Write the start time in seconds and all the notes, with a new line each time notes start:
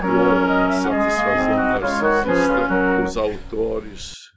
0.00 F#3 C#4 A#4 C#5
0.46 D#5
0.68 E5
0.82 F#5
0.90 G#3 G#4 D#5
1.14 A#3
1.33 G#2 C4
1.56 F#4
1.80 C#3 G#3 F4 C#5
2.00 D#3 F#4
2.23 F3 C#4 G#4 B4
2.47 C#3 F4
2.68 F#3 F#4 A#4